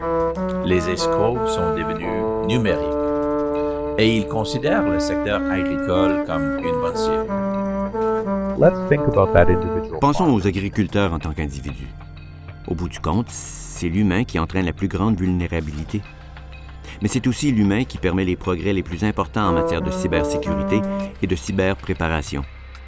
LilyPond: \new Staff \with { instrumentName = "bassoon" } { \time 4/4 \tempo 4 = 91 e8 fis8 gis8 e8 a4 a,4 | d2. d'4 | cis'4 d'8 cis'8 b8 a8 g4 | a8 g8 fis8 d8 a4 d4~ |
d1~ | d1~ | d1~ | d4. e8 fis8 d8 g4 | }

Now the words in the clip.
Les escrocs sont devenus numériques et ils considèrent le secteur agricole comme une bonne cible. Pensons aux agriculteurs en tant qu'individus. Au bout du compte, c'est l'humain qui entraîne la plus grande vulnérabilité. Mais c'est aussi l'humain qui permet les progrès les plus importants en matière de cybersécurité et de cyberpréparation.